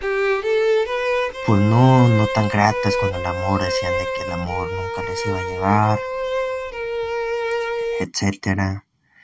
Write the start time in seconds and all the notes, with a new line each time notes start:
0.01 G4
0.43 A4
0.85 B4
1.33 C5
2.68 B4
3.11 C5
4.46 A#4
5.82 C5
6.71 A#4